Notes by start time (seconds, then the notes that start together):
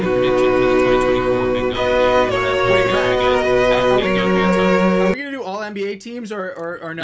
0.00 B2 D#4 F#4 B4
1.72 B3 F#4 B4 D#5
2.28 A#3 C#5
2.90 B3 D#5
3.18 B4
3.31 A#4
3.43 B2 B4
4.01 F#3 A#4 C#5